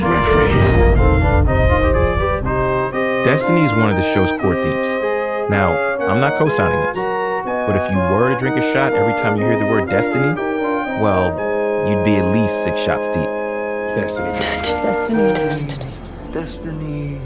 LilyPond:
<<
  \new Staff \with { instrumentName = "trumpet" } { \time 4/4 \tempo 4 = 123 d''4 dis''4 f''4 dis''4 | d''4 c''4 dis''4 f''4 | g''4 dis''2~ dis''16 f''8.~ | f''16 fis''4 gis''4 ais''4 gis''8.~ |
gis''4~ gis''16 fis''4 f''4 dis''8.~ | dis''16 f''4 g''2 gis''8.~ | gis''1~ | gis''4 f''2 g''4 | }
  \new Staff \with { instrumentName = "horn" } { \time 4/4 ais'2 a'8 b'8 c''4~ | c''8 b'8 g'4 c''4. ais'8~ | ais'4 c''2~ c''16 cis''8.~ | cis''4~ cis''16 b'4 ais'4 dis''8.~ |
dis''16 cis''8 b'8 ais'4. gis'4 g'16~ | g'16 f'4 ais'4 dis''8 cis''8 c''8.~ | c''1~ | c''2 ais'2 | }
  \new Staff \with { instrumentName = "trombone" } { \time 4/4 f'4 g'8 ais8 c'8 d'8 dis'8 f'16 g'16 | gis'8 g'8 dis'4 g'4 f'4 | dis'4 g'4~ g'16 gis'4.~ gis'16~ | gis'16 cis'8 dis'8 f'4 fis'4.~ fis'16~ |
fis'16 f'4 dis'4 d'4 dis'8.~ | dis'16 ais'8 gis'8 g'8 f'8 dis'4.~ dis'16~ | dis'1~ | dis'2 d'4 ais4 | }
  \new Staff \with { instrumentName = "tuba" } { \time 4/4 ais8 a8 g8 f8 dis8 d8 c8 dis8 | f8 g8 c4 c'4 d'4 | dis'4 c'4~ c'16 gis4 cis'8.~ | cis'16 ais4 gis4 fis4 b8.~ |
b16 cis'4 dis'4 ais4 c'8.~ | c'16 d'4 dis'8 d'8 c'8 ais8 gis8.~ | gis1~ | gis2 ais4 dis4 | }
>>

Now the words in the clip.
Renfri. Destiny is one of the show's core themes. Now, I'm not co signing this, but if you were to drink a shot every time you hear the word destiny, well, you'd be at least six shots deep. Destiny. Destiny. Destiny. Destiny. Destiny.